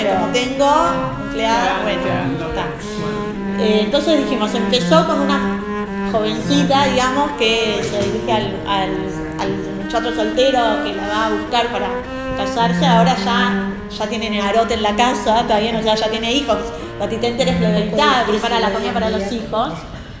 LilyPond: \new Staff \with { instrumentName = "cello" } { \time 4/4 \tempo 4 = 107 cis'4 c'4 cis'4 c'4 | ais4 gis4 g4 gis4 | g8 f8 g4 gis8 g8 dis8 f8 | g8 gis8 ais4 ais,4 dis4~ |
dis4. dis'4 d'4 dis'8~ | dis'8 b4 c'4 f4 g8~ | g8 gis2.~ gis8 | a4 ais4 ais,4 f4 | }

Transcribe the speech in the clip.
que Como tengo empleada, bueno, está. Eh, entonces dijimos, empezó con una jovencita, digamos, que se dirige al, al, al muchacho soltero que la va a buscar para casarse, ahora ya, ya tiene Negarot en la casa, está bien, o sea, ya tiene hijos. Batitenteres Leveitá, prepara la comida para los hijos.